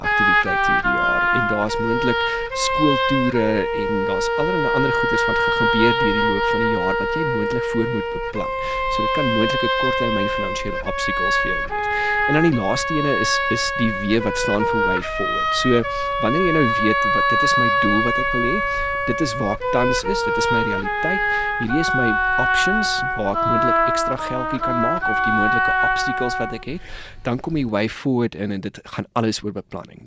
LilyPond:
\new Staff \with { instrumentName = "oboe" } { \time 4/4 \tempo 4 = 72 gis'8 g'8 f'4 ais'4 c''4 | ais'1~ | ais'2 c''2~ | c''4 cis''4 gis'4 cis''4~ |
cis''4 b'8 ais'8 dis''4 cis''4~ | cis''2.~ cis''8 b'8 | ais'4 gis'4 fis'2 | e'4 dis'8 e'8 fis'2 | }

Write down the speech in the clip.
aktiwiteite hierdie jaar en daar's moontlik skooltoere en daar's allerlei ander goeders wat gaan gebeur deur die loop van die jaar wat jy moontlik voor moet beplan. So dit kan moontlike korttermyn finansiële obstacles vir jou wees. En dan die laaste ene is is die W wat staan vir way forward. So wanneer jy nou weet wat dit is my doel wat ek wil hê, dit is waar ek tans is, dit is my realiteit. Hierdie is my options waar ek moontlik ekstra geldjie kan maak of die moontlike obstacles wat ek het, dan kom jy way forward in en dit gaan alles oor beplanning.